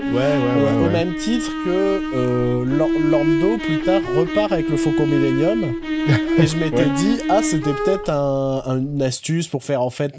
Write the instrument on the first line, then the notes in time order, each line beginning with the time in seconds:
viola
0.00 C#4
0.89 D#4
2.70 E4
3.59 D#4
3.82 E4
4.03 F#4
4.26 D#4
4.47 E4
5.82 D#4
6.26 E4
6.51 D#4
6.72 C#4
7.18 D#4
7.61 G#4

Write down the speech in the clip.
Ouais, ouais, ouais. Euh, Au même titre que euh, Lan- Lando, plus tard, repart avec le Faucon Millennium. Et je m'étais dit, ah, c'était peut-être un, un- une astuce pour faire, en fait,